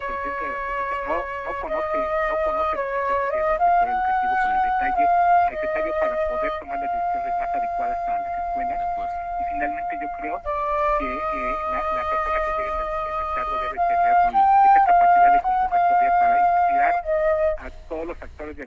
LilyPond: \new Staff \with { instrumentName = "flute" } { \time 4/4 \tempo 4 = 109 cis''2. dis''4~ | dis''4 cis''4 dis''8 f''8 fis''4~ | fis''4 f''4 dis''2 | f''1~ |
f''2. d''4 | dis''1~ | dis''4 f''4 g''4 f''4 | fis''8 f''2~ f''8 dis''4 | }